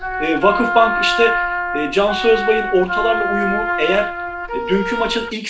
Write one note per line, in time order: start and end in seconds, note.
0.00 0.40 F#4
0.40 2.04 F4
2.07 2.87 F#4
2.87 4.48 F4
4.48 5.31 A#4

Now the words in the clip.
E, Vakıfbank işte e, Cansu Özbay'ın ortalarla uyumu eğer e, dünkü maçın ilk